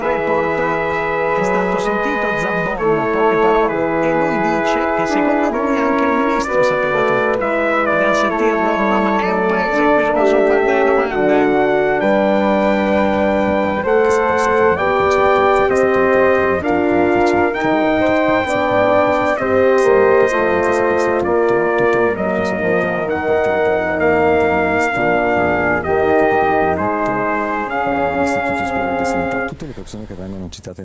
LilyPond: <<
  \new Staff \with { instrumentName = "trumpet" } { \time 4/4 \tempo 4 = 65 e''2 dis''4 cis''4 | b'2 cis''4 d''4 | e''8 d''8 cis''4 d''4 e''4 | fis''4 g''2 fis''4 |
g''4 dis''4 f''4 g''4~ | g''4 dis''2 d''4 | dis''4 fis''4 f''2 | dis''4 c''4 f''2 | }
  \new Staff \with { instrumentName = "flute" } { \time 4/4 b'2. a'4 | gis'2 ais'4 b'4~ | b'4 a'2 g'4 | fis'4 b'2 c''4 |
d''4 c''4 ais'4. c''8 | d''4 c''2 ais'4~ | ais'2.~ ais'8 gis'8 | g'4 gis'2. | }
  \new Staff \with { instrumentName = "horn" } { \time 4/4 gis'2. e'4~ | e'2. fis'4 | e'2 a8 d'4 cis'8 | d'2. a'4 |
g'2 f'4 dis'4 | d'4 g'4 f'2 | ais4 dis'2 d'4 | dis'2 cis'4 c'4 | }
  \new Staff \with { instrumentName = "bassoon" } { \time 4/4 e4. fis8 gis4 a4 | e4 e'8 d'8 cis'4 b8 a8 | gis4 a8 g8 fis8 d8 a4 | d4 g2 a4 |
b4 c'4 d'4 dis'4 | b4 c'8 ais8 a4 ais4 | fis8 f8 dis4 ais4 ais,4 | dis4 gis4 cis2 | }
>>